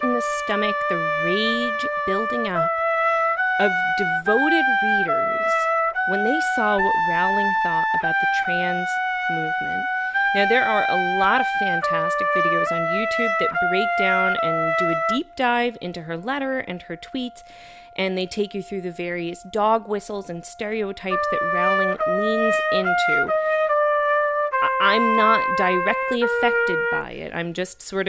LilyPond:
\new Staff \with { instrumentName = "trumpet" } { \time 4/4 \tempo 4 = 71 d''2. e''4 | fis''4 g''4 e''4 fis''4 | a''4. g''8 fis''2 | g''2 d''4 e''4 |
f''4 e''4 f''2~ | f''1~ | f''4 d''4 dis''4 f''8 dis''8 | d''4 c''2 ais'4 | }